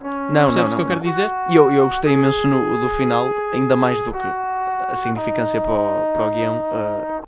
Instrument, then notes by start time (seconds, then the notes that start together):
trombone
0.00 C#4
1.05 F#4
2.05 G#4
4.13 F#4
5.15 D#4